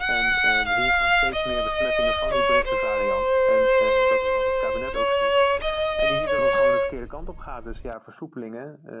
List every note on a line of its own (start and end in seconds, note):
0.00 0.65 F#5
0.65 1.31 F5
1.32 2.31 D#5
2.31 2.64 C#5
2.65 4.94 C5
4.94 5.60 C#5
5.61 6.26 D#5
6.26 6.92 C#5